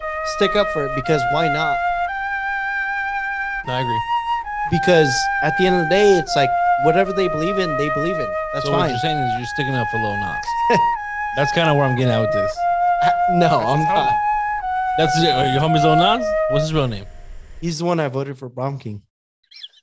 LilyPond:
\new Staff \with { instrumentName = "flute" } { \time 4/4 \tempo 4 = 115 dis''2 f''2 | g''2. ais''4~ | ais''8 gis''8 g''2. | f''4. dis''2~ dis''8~ |
dis''4 fis''4 gis''2 | ais''4 gis''2 dis''4 | f''2 gis''2 | fis''2 f''4 dis''4 | }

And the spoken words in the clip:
stick up for it because why not no, I agree. because at the end of the day it's like whatever they believe in they believe in that's so what fine you're saying is you're sticking up for Lil Nas. That's kind of where I'm getting at with this. I- no, That's I'm not. homie. That's it. Your homie's Lil Nas? What's his real name? He's the one I voted for prom king